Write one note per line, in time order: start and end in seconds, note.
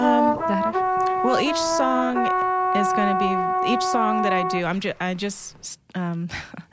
0.00 0.36 D4
0.39 0.73 E4
0.73 1.44 F#4
1.44 2.14 E4
2.14 4.64 F#4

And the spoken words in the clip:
Um, Zahraš? well, each song is going to be each song that I do. I'm just I just um,